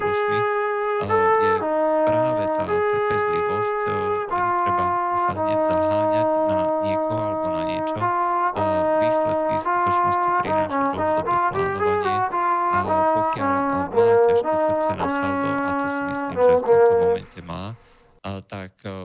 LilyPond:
\new Staff \with { instrumentName = "trombone" } { \time 4/4 \tempo 4 = 112 gis'2 a'4 dis'4~ | dis'4 gis'2. | f'2 dis'2~ | dis'2. f'4 |
dis'2 f'4. dis'8 | cis'8 dis'8 f'8 g'8 gis'8 fis'8 f'4 | dis'4 cis'4 ais4 dis'4 | cis'2~ cis'8 b8 ais4 | }